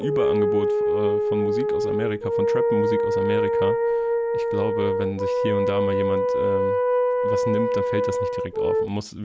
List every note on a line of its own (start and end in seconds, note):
0.00 2.21 G#4
2.21 5.16 A#4
5.16 8.50 B4
8.53 8.88 A4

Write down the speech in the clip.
Überangebot äh, von Musik aus Amerika, von Trap-Musik aus Amerika, ich glaube, wenn sich hier und da mal jemand ähm, was nimmt, dann fällt das nicht direkt auf. Muss,